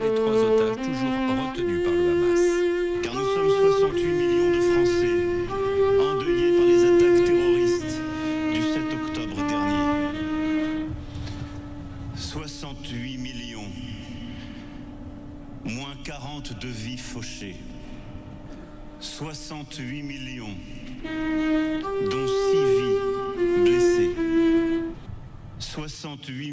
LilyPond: \new Staff \with { instrumentName = "viola" } { \time 4/4 \tempo 4 = 77 a4 c'4 f'2 | g'4 f'2 g'4 | f'2 dis'2 | d'4 dis'4 d'2~ |
d'1~ | d'1~ | d'2. dis'4 | g'2 f'4 e'4 | }